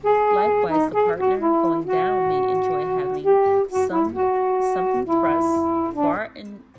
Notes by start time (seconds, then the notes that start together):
0.03 G#4
0.67 D#4
0.92 G#4
1.16 F#4
1.38 E4
1.84 F#4
3.21 G4
3.69 F#4
3.88 E4
4.12 F#4
5.04 E4
5.93 D4